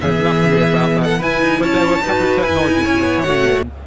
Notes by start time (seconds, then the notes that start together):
0.00 E3 B3 G#4 E5
1.02 A4 F#5
1.18 E4 B4 G#5
1.41 D#4
1.60 C#4 C#5 A5
2.02 D#4 F#4 B4
2.40 E4 G#5
2.60 D#4
2.83 C#4 C#5
3.02 B3
3.21 A3 F#4 F#5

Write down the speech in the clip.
heard enough from me about that. But there were a couple of technologies that are coming in.